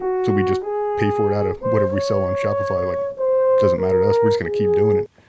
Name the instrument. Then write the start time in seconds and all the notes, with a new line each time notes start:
horn
0.00 F#4
0.62 G#4
1.61 C5
1.89 C#5
3.17 C5
3.78 A#4
4.42 G#4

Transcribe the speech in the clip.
so we just pay for it out of whatever we sell on Shopify. Like doesn't matter to us. We're just gonna keep doing it.